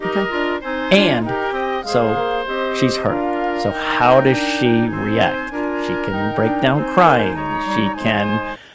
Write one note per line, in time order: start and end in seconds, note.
0.00 0.28 D#4
0.00 0.29 G4
0.00 0.60 A#4
0.00 0.59 D#5
0.29 0.62 D4
0.29 0.59 F4
0.60 0.94 C4
0.60 0.93 D#4
0.60 1.21 C5
0.60 1.23 G#5
0.93 1.20 D4
0.93 1.23 F4
1.20 1.51 D#4
1.20 1.83 G4
1.20 1.53 A#4
1.20 1.82 G5
1.51 1.82 C4
1.51 1.84 D#5
1.82 2.14 G#3
1.82 2.44 G#4
1.82 3.06 C5
1.82 2.43 F5
2.15 2.45 A#3
2.45 3.07 C4
2.45 3.06 G4
2.45 3.08 D#5
3.06 3.66 D4
3.06 3.67 F4
3.06 4.89 A#4
3.06 3.69 F5
3.66 4.27 D#4
3.66 5.51 D#4
3.66 4.87 G5
4.29 4.90 D4
4.87 5.50 C4
4.87 5.52 C5
4.87 6.09 G#5
5.50 6.11 D4
5.50 6.09 F4
5.50 6.74 A#4
6.09 8.54 D#4
6.09 6.42 D#4
6.09 6.72 G5
6.43 6.74 D4
6.75 7.03 C4
6.75 7.35 C5
6.75 7.34 G#5
7.03 7.34 A#3
7.34 7.65 G#3
7.34 7.96 C#5
7.34 7.93 A#5
7.65 7.95 G3
7.93 8.56 G#3
7.93 8.56 C5
7.93 8.54 G#5